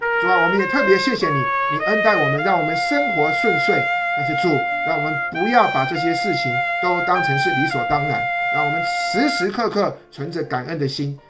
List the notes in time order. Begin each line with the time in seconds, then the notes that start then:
0.01 A#4
0.58 C5
1.21 C#5
1.79 D#5
2.38 F5
5.34 G5
5.94 F5
7.13 G5
7.70 F5